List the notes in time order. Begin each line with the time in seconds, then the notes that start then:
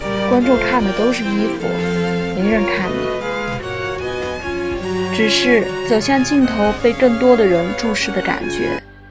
0.00 G3 G4 A#4 D5
0.40 A3 F4 C5 F5
0.77 A#3 D5 G5
1.20 C4 E4 C5
1.40 G4
1.58 F3 C4 A4 F5
2.39 A#3 F4 A#4 C#5
2.80 A3 F#4 B4 D#5
3.20 G#3 G#4 F5
3.59 A#3 F#4 C#5 F#5
3.98 B3 D#5 G#5
4.40 C#4 F4 C#5
4.80 F#3 F#4 A#5
5.18 C#4 F4 G#5
5.59 F#4 A#5
5.99 F4 G#4 G#5
6.40 C4 D#5 F#5
6.78 C#4 C#5 F5
7.58 B3
7.98 A#3 C#4 F#5
8.38 C#3 F4 G#5
8.61 B4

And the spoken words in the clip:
观众看的都是衣服，没人看你。只是走向镜头被更多的人注视的感觉，